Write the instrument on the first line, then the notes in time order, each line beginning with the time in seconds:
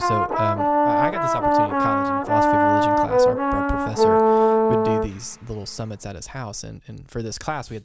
trombone
0.00 F4
0.32 E4
0.56 D4
1.13 E4
1.40 D4
1.70 C#4
2.27 D4
3.08 B3
3.36 C#4
3.96 A3